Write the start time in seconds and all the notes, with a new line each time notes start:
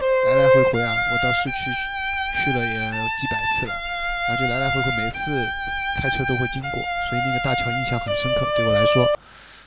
0.00 C5
0.74 F5
1.46 G5
2.92 A5
3.66 F5
5.14 G5
6.63 F5
8.07 D5